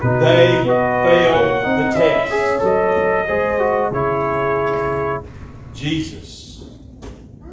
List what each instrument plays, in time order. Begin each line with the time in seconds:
0.00 tuba B2, trombone D#4, horn F#4, trumpet B4
0.63 tuba B3, trombone F#4, horn B4, trumpet D#5
1.30 tuba A#3, horn C#5, trumpet F#5
1.63 tuba C4, trombone D#4, horn D#5
1.94 tuba C#4, trombone E4, trumpet E5
2.30 trombone G#4, horn C#5
2.59 tuba F#3, trombone A4, trumpet D#5
3.26 tuba G#3, trombone G#4, horn C5
3.58 trombone F#4
3.90 tuba C#3, trombone E4, horn G#4, trumpet C#5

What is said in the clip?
They failed the test. Jesus